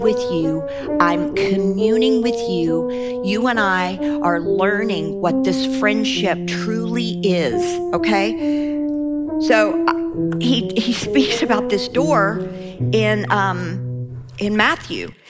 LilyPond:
\new Staff \with { instrumentName = "tuba" } { \time 4/4 \tempo 4 = 136 b4 cis'4 d'4 g4 | a4 ais4 b2 | cis'4 d'4 g2 | c'2 f2~ |
f4 f'4 e'4 d'4~ | d'4 dis'4 e'4 e4 | fis4 gis8 ais8 b4 e4 | fis4 b,2. | }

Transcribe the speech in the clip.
with you. I'm communing with you. You and I are learning what this friendship truly is. Okay. So uh, he, he speaks about this door in, um, in Matthew